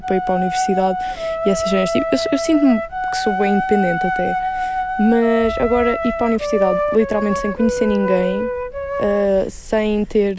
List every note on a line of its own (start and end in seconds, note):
0.00 1.15 F#5
1.15 2.89 E5
2.89 5.21 F#5
5.21 6.37 E5
6.39 6.97 D5
6.98 7.56 C#5
7.56 8.71 B4
8.71 9.29 C#5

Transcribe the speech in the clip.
para ir para a universidade e essas cenas. Tipo, eu, eu sinto-me que sou bem independente até. Mas agora ir para a universidade, literalmente sem conhecer ninguém, uh, sem ter